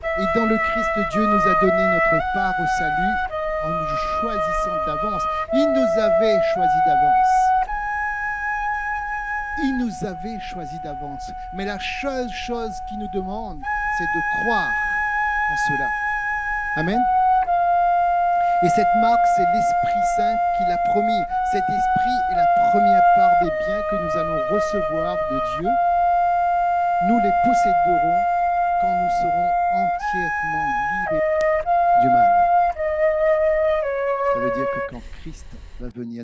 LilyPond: \new Staff \with { instrumentName = "flute" } { \time 4/4 \tempo 4 = 55 e''4 dis''8 e''8 fis''4 dis''4~ | dis''4 e''4 fis''4 gis''4~ | gis''4 fis''2.~ | fis''8 gis''2. fis''8 |
f''2.~ f''8 fis''8~ | fis''8 f''4 dis''2 f''8~ | f''2.~ f''8 gis''8~ | gis''8 dis''8 f''4 dis''4 cis''4 | }